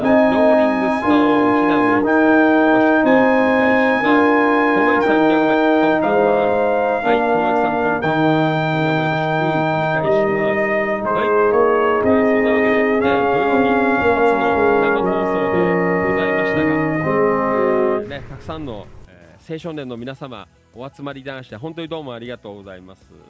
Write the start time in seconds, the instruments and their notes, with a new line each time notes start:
0.00 tuba C4, trombone D#4, horn D#5, trumpet G#5
1.01 tuba D4, trombone F4, horn A#4
2.03 tuba D#4, trombone D#4, trumpet G5
3.02 tuba C4, horn C5, trumpet G#5
4.00 tuba D4, trombone F4, horn A#4
5.01 tuba D#4, trombone D#4, trumpet G5
6.01 tuba G#3, horn C5, trumpet F5
7.02 tuba A#3, trombone D4, horn A#4
8.01 tuba D#3, trombone D#4, trumpet G5
10.03 tuba G3, trumpet D#5
11.01 tuba G#3, horn G#4, trumpet C5
11.51 tuba A#3, trumpet C#5
12.03 tuba C4, trumpet D#5
12.99 trombone C#4, tuba C#4, trumpet F5
13.51 tuba C4
14.01 tuba A#3, horn A#4
14.55 tuba G#3
15.01 tuba F#3, trumpet D#5
15.51 tuba F3
16.02 tuba F#3
16.52 tuba D#3
17.02 tuba G#3, trombone C4, horn G#4
17.54 horn F#4